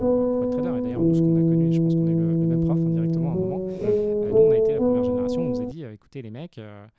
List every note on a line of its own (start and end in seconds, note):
0.00 0.95 B3
0.96 3.32 E3
3.32 3.80 F#3
3.82 4.29 G#3
4.31 4.78 A3
4.78 5.71 B3